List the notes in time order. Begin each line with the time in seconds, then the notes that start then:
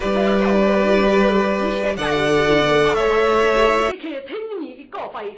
0.00 G3 G4 B4 D5
1.97 D3 A4 D5 F#5
2.93 A3 C#5 E5